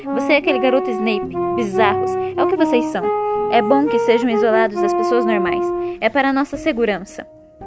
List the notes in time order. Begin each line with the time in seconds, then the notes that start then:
0.00 C#4
0.41 F#4
1.28 F4
1.68 F#4
2.32 F4
2.53 D#4
2.98 G#4
3.82 A#4
4.29 G#4
4.47 F#4
4.71 F4